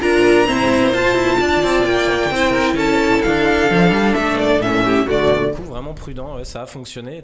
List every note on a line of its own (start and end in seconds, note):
0.00 0.48 D4
0.00 0.45 F4
0.00 0.46 A#4
0.00 0.94 A#5
0.45 0.91 C4
0.45 0.93 E4
0.45 1.38 C5
0.93 1.14 F4
0.93 2.32 F4
0.93 1.84 A5
1.14 1.37 E4
1.39 1.62 D4
1.39 2.31 D5
1.62 1.85 C4
1.84 2.30 A#3
1.84 2.76 G5
2.30 2.75 C4
2.30 3.69 E4
2.30 2.49 C5
2.49 2.72 A#4
2.75 3.21 C#4
2.75 4.83 A4
2.75 3.22 A5
3.22 3.70 D4
3.22 4.14 F5
3.69 3.90 F3
3.69 4.61 D4
3.90 4.13 G3
4.14 4.60 A3
4.14 4.37 E5
4.38 4.61 D5
4.60 5.06 A2
4.60 5.07 C#4
4.60 5.07 E5
4.85 5.06 G4
5.06 5.55 D3
5.06 5.53 A3
5.06 5.52 F#4
5.06 5.56 D5